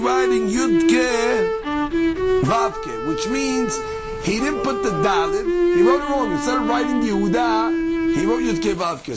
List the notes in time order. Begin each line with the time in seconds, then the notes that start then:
0.00 F#4
0.56 E4
1.08 A4
1.63 D4
1.91 E4
2.15 F#4
2.45 G4
2.71 A4
4.38 G4
5.44 F4
6.00 D4
7.11 E4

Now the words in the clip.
writing Yudke Vavke, which means he didn't put the Dalid, he wrote it wrong. Instead of writing Yehuda, he wrote Yudke Vavke.